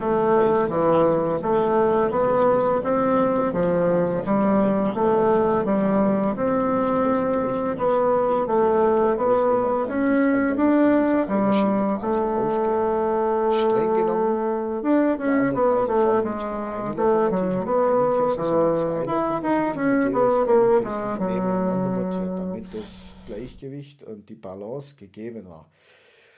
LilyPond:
\new Staff \with { instrumentName = "bassoon" } { \time 4/4 \tempo 4 = 85 a4 e4 a4 b4 | c'4 f4 g4 a4 | g4 c'2 b4 | a4 b4 cis'4 d'4 |
g4 a2.~ | a4 d'8 cis'8 b8 a8 gis4 | a8 fis8 b4 e4 e'8 dis'8 | cis'8 b8 ais8 gis8 fis2 | }